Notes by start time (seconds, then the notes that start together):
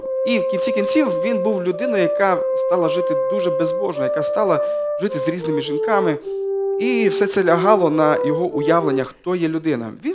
0.00 C5
1.70 D5
2.27 C5
3.93 D5
5.08 C5
5.39 A#4
5.64 A4
6.22 G4
7.35 F#4
7.90 B4
8.50 A4
8.78 G4